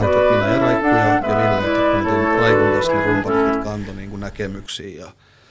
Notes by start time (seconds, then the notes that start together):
0.00 B3 F#4 B4 D5
0.39 C#4 E4 E5
0.60 A4
0.81 D4 F#5
1.20 G#3 B3 B4 E5
1.61 E4 D5
2.03 A3 A4 C#5
2.42 D3 F#4 B4
2.81 E3 E4
2.87 G#4
3.03 D4
3.23 A2 C#4 E4 A4